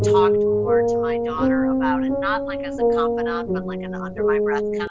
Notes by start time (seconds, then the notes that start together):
0.00 G#3
0.66 A#3
1.40 C4
2.08 C#4
2.78 A#3
3.47 F#3
4.16 G#3